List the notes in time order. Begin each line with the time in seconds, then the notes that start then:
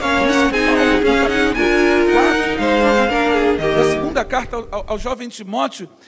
0.00 A#3 C#4 C#5 F5
0.28 F#5
0.50 C4 D#4 G#4 G#5
0.75 F#5
1.02 C#4 F5
1.28 D#4 F#5
1.54 D4 F4 A#4 G#5
2.06 D#4 F#5
2.34 D#4
2.56 G#3 C5 F5
2.82 D4
2.95 C4
3.09 A#3 D4 A#4
3.34 G#4
3.57 D#3 A#3 G4 D#5